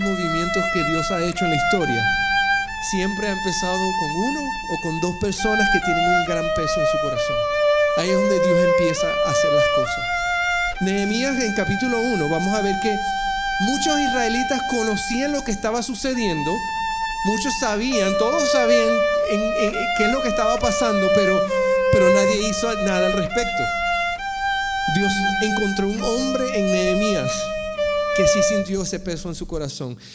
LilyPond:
\new Staff \with { instrumentName = "violin" } { \time 4/4 \tempo 4 = 67 e''4. f''8 g''4 a''4~ | a''2 g''8 f''8 dis''4 | d''4 c''4 d''4 f''4 | g''1~ |
g''2 a''2 | d''4. dis''8 f''8 dis''8 d''4 | c''4 dis''4 f''4 g''4~ | g''4 dis''2 d''4 | }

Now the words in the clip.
movimientos que Dios ha hecho en la historia, siempre ha empezado con uno o con dos personas que tienen un gran peso en su corazón. Ahí es donde Dios empieza a hacer las cosas. Nehemías en capítulo 1, vamos a ver que muchos israelitas conocían lo que estaba sucediendo, muchos sabían, todos sabían qué es lo que estaba pasando, pero, pero nadie hizo nada al respecto. Dios encontró un hombre en Nehemías que sí sintió ese peso en su corazón.